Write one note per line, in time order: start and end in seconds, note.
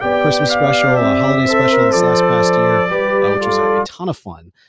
0.00 0.99 B3
0.00 1.45 G4
0.00 1.44 D5
0.00 0.49 G5
0.49 0.96 F5
0.96 1.93 C4
0.96 1.92 E5
1.44 1.71 A4
1.44 2.90 C5
1.71 1.91 A#4
1.91 2.89 F3
1.91 2.87 A4
1.91 3.85 D5
2.89 3.86 G3
2.89 3.38 G4
2.89 3.38 B4
3.38 3.86 F4
3.38 3.86 A4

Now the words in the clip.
Christmas special, a holiday special this last past year, uh, which was a, a, ton of fun.